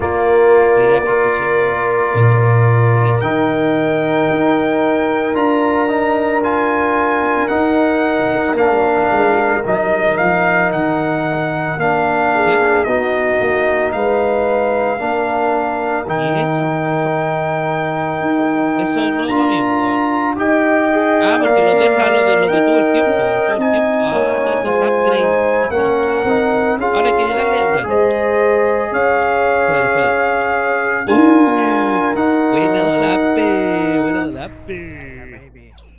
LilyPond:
<<
  \new Staff \with { instrumentName = "trumpet" } { \time 4/4 \tempo 4 = 56 d''2. g''4~ | g''4 ais''4 gis''4 fis''4 | f''4 dis''8 f''8 fis''4 f''4 | dis''4 f''2 g''4~ |
g''2 ais''4 g''4 | f''4 g''4 gis''2 | fis''4 f''4 dis''4 f''4~ | f''4 gis''4 fis''2 | }
  \new Staff \with { instrumentName = "horn" } { \time 4/4 f'4 ais'2.~ | ais'1~ | ais'2.~ ais'8 gis'8 | fis'4 b'4 ais'2~ |
ais'2. dis''4 | d''4 dis''4. cis''8 c''4 | ais'4 gis'8 ais'8 c''4 cis''4~ | cis''4 ais'2. | }
  \new Staff \with { instrumentName = "trombone" } { \time 4/4 ais4 f'2 dis'4~ | dis'4 f'8 dis'8 f'4 dis'4 | d'4 dis'2 d'4 | dis'2 d'4 dis'4~ |
dis'2 f'4 g'8 gis'8 | ais'2 dis'4 f'8 dis'8 | cis'8 dis'8 f'8 fis'8 gis'2~ | gis'4 f'4 dis'2 | }
  \new Staff \with { instrumentName = "tuba" } { \time 4/4 ais2 ais,4 dis4 | dis'4 d'2 dis'4 | ais8 gis8 fis8 f8 dis4 ais4 | b8 ais8 gis4 ais4 dis4~ |
dis4 dis'4 d'4 dis'4 | ais4 dis'8 cis'8 c'8 ais8 gis4 | ais8 c'8 cis'4 gis4 cis'4~ | cis'4 d'4 dis'2 | }
>>